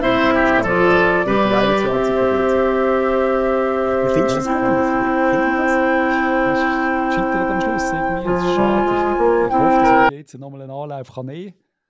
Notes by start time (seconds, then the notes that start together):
0.00 C4 E4 C5 E5
0.34 G4
0.62 F3 F4 A4 D5
1.26 G3 G4 B4
1.89 C4 C5 E5
4.43 E4 G5
8.23 F3 F4 G#5
8.54 G3
8.84 G#3
9.17 A#3
9.49 C4 E4 G5
9.82 A#4